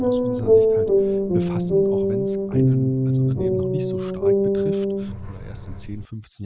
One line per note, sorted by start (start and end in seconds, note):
0.00 0.42 B3
0.45 0.87 A3
0.87 1.29 G3
1.29 1.69 F3
1.69 2.52 G3
2.53 3.36 C3
3.37 4.20 F#3
4.20 5.03 G3